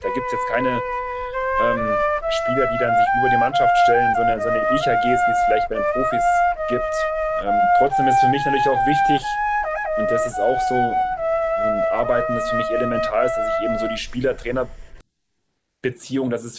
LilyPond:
\new Staff \with { instrumentName = "flute" } { \time 4/4 \tempo 4 = 137 b'2. c''4 | d''4 e''4. f''8 g''4 | f''4 g''8 f''8 dis''4 f''4~ | f''4 d''8 dis''8 f''4 dis''4~ |
dis''4 f''4 g''4 gis''4 | g''4 gis''4 dis''16 gis''16 dis''4 fis''8~ | fis''4. e''2 dis''8~ | dis''2 e''2 | }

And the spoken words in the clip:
Da gibt es jetzt keine ähm, Spieler, die dann sich über die Mannschaft stellen, so eine, so eine Ich-AGs, wie es vielleicht bei den Profis gibt. Ähm, trotzdem ist für mich natürlich auch wichtig, und das ist auch so, ein Arbeiten, das für mich elementar ist, dass ich eben so die Spieler-Trainer-Beziehung, das ist